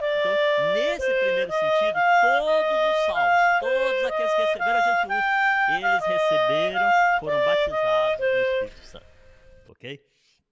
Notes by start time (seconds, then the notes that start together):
0.00 D5
0.98 C5
1.48 D#5
1.93 F5
2.45 D#5
3.14 F5
3.62 C5
4.08 D#5
4.58 F5
5.08 G5
5.81 F5
6.00 D#5
6.72 F5
7.25 D5
7.70 D#5
8.18 C5